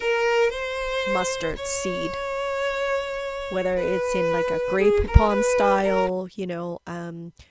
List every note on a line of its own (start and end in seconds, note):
0.00 0.50 A#4
0.50 1.53 C5
1.56 3.76 C#5
3.76 4.78 B4
4.78 5.04 G#4
5.07 5.29 A#4
5.29 5.81 B4
5.83 6.09 A#4